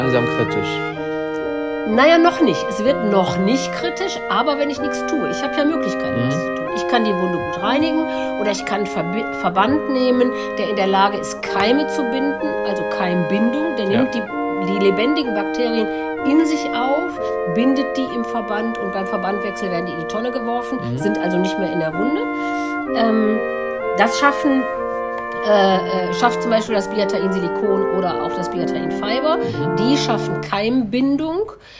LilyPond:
<<
  \new Staff \with { instrumentName = "trumpet" } { \time 4/4 \tempo 4 = 63 dis''8 f''8 g''2 f''4~ | f''4 g''4 dis''4 gis''4 | g''4 f''4 dis''2 | g''4 gis''2 f''4 |
g''4 f''4 dis''4 d''4~ | d''2 g''4 f''4 | dis''4 f''8 dis''8 d''4 c''4 | ais'4 a'4 g'4 f'4 | }
  \new Staff \with { instrumentName = "horn" } { \time 4/4 ais'4 dis''2.~ | dis''4 d''4 c''2~ | c''4 gis'2. | ais'4 c''2 ais'4~ |
ais'2 c''4 ais'4~ | ais'1 | c''2~ c''8 ais'8 a'4 | g'4. f'4 e'8 f'4 | }
  \new Staff \with { instrumentName = "trombone" } { \time 4/4 g'8 gis'8 ais'4 c''2 | ais'4 g'2 f'4 | dis'4 cis'4 c'2 | dis'2. f'4 |
dis'4 f'2.~ | f'2 dis'4 f'4 | g'4 f'2~ f'8 dis'8 | d'8 e'16 d'16 c'8 d'8 g8 c'16 ais16 a4 | }
  \new Staff \with { instrumentName = "tuba" } { \time 4/4 dis4 dis'8 d'8 c'8 ais8 f4 | ais4 b4 c'4 f'4 | c'4 cis'4 gis2 | g4 gis2 d'4 |
dis'4 d'4 a4 ais4~ | ais2 dis'4 d'4 | c'8 ais8 a4 ais4 f4 | g4 a8 ais8 c'4 d4 | }
>>